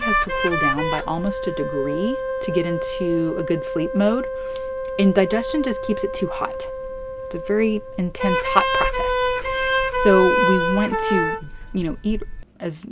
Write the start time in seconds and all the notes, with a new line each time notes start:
0.00 D5
0.28 C5
0.50 D5
0.77 B4
1.01 C5
8.19 B4
8.43 C5
8.92 B4
9.43 C5
9.92 B4
10.91 A4